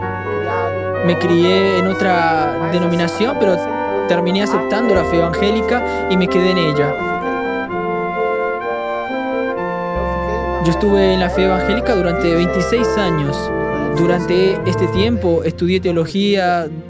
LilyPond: <<
  \new Staff \with { instrumentName = "trumpet" } { \time 4/4 \tempo 4 = 127 cis''2 dis''4 e''4 | fis''4 g''2.~ | g''4 f''16 e''2 f''8.~ | f''4~ f''16 e''4 f''4 g''8.~ |
g''16 f''2 g''4.~ g''16~ | g''16 a''2.~ a''8. | f''4 g''8 f''8 e''4 c''4 | d''4. c''8 b'4 c''4 | }
  \new Staff \with { instrumentName = "horn" } { \time 4/4 ais'8 b'8 cis''4. b'8 ais'4 | b'2. d''4 | b'4~ b'16 g'2 a'8.~ | a'16 g'2 c''8 a'8 ais'8.~ |
ais'16 a'4 c''4 d''4 c''8.~ | c''2. e''4 | d''2 c''4 e'4 | a'8 g'8 f'4 e'2 | }
  \new Staff \with { instrumentName = "trombone" } { \time 4/4 fis'2. e'4 | fis'4 e'2 d'4~ | d'4~ d'16 c'2~ c'8.~ | c'16 d'4 c'4. f'4 e'16~ |
e'16 f'2. e'8. | f'2. e'4 | a'4 g'2 a'4 | a2~ a8 gis8 a4 | }
  \new Staff \with { instrumentName = "tuba" } { \time 4/4 fis8 gis8 ais8 fis8 b4 cis'4 | dis'4 e'2 b4~ | b16 g4 c'4 ais4 a8.~ | a16 b4 c'4 a8 f8 c'8.~ |
c'16 f4 a4 ais4 c'8.~ | c'16 f4.~ f16 f'8 e'8 d'8 cis'8 | d'8 c'8 b8 g8 c'8 ais8 a8 g8 | f8 e8 d4 e4 a,4 | }
>>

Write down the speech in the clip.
Me crié en otra denominación, pero terminé aceptando la fe evangélica y me quedé en ella. Yo estuve en la fe evangélica durante 26 años. Durante este tiempo estudié teología